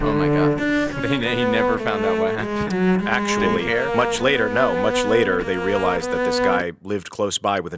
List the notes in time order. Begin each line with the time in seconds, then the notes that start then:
0.00 D3
0.58 D4
0.92 C#4
1.23 B3
1.78 A3
2.41 G#3
2.70 F#3
2.99 G#3
3.59 A#3
4.19 B3
5.41 A#3
6.00 B3